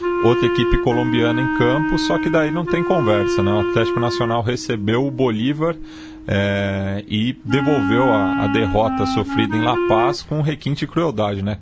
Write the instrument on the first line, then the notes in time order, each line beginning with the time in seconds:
clarinet
0.00 F4
0.87 D#4
2.64 F4
4.40 D#4
7.47 C#4
8.80 C4
9.25 C#4
9.48 D#4
9.71 F4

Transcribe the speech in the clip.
outra equipe colombiana em campo, só que daí não tem conversa, né? O Atlético Nacional recebeu o Bolívar é, e devolveu a, a derrota sofrida em La Paz com requinte e crueldade, né?